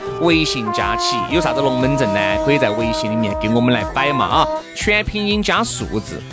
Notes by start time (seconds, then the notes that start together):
0.00 G4
0.65 F4
1.29 D#4
3.96 F4
4.29 D#4